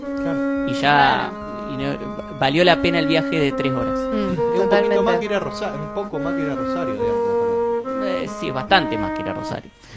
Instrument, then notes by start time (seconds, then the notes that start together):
bassoon
0.00 C#4
0.83 G#3
2.59 C#4
3.49 C4
4.36 A#3
5.23 G#3
6.11 C#4
6.53 C4
6.97 A#3
7.82 C4
8.24 G#3
8.68 D#4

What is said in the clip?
Claro. Y ya y no- valió la pena el viaje de tres horas. Mm, Es un poquito más que ir a Rosario, un poco más que ir a Rosario, digamos, como para... Eh, sí, bastante más que ir a Rosario.